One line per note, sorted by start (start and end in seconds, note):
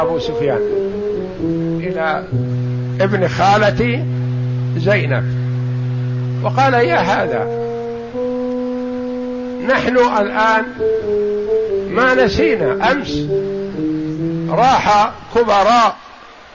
0.01 0.23 B3
0.23 0.46 A#3
0.46 0.69 G#3
0.70 0.91 G3
0.91 1.13 G#3
1.15 1.37 F#3
1.39 1.82 E3
1.82 2.28 F#3
2.31 6.77 B2
6.77 7.22 B3
7.22 8.12 A#3
8.12 10.76 B3
10.78 11.00 A3
11.01 11.46 G#3
11.46 11.68 A3
11.68 11.91 G3
11.91 12.13 F#3
12.13 12.35 G3
12.35 12.58 A3
12.59 12.82 G3
12.84 13.05 F#3
13.05 13.27 D3
13.27 13.73 G3
13.73 14.17 D#3
14.17 14.63 E3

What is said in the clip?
أبو سفيان إلى ابن خالتي زينب. وقال يا هذا نحن الآن ما نسينا أمس راح كبراء